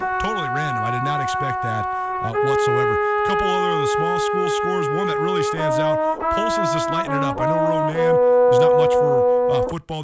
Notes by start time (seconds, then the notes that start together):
0.00 F#4
2.33 G#4
5.58 D#4
6.21 E4
7.06 C#4
7.38 D#4
7.94 B3